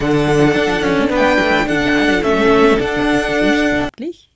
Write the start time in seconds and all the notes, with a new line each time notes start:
0.00 D3 D4 A4 F#5
0.54 D4
0.81 C#4
1.09 B3 B4 G5
1.40 A3
1.66 D4 A4 F#5
2.22 A3 C#4 E5
2.77 D4 F#5